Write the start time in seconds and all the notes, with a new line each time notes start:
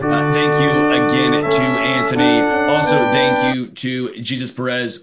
0.00 D3 F#4 A4 D5
0.71 D4
1.42 A3 C#4 E5
2.14 D4 F#5
2.50 C#4
2.83 B3 B4 G5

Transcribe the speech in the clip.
Uh, thank you again to Anthony. Also, thank you to Jesus Perez.